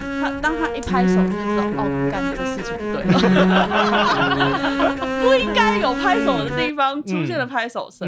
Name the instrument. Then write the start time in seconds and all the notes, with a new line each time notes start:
cello
0.00 C#4
0.43 A#3
0.89 F#3
1.30 G#3
1.72 C#3
2.14 C#4
2.36 C4
2.61 A#3
2.79 G#3
3.03 F#3
3.65 G#3
4.12 C#3
4.55 C#4
4.97 C4
5.40 G#3
5.83 C#4
6.48 B3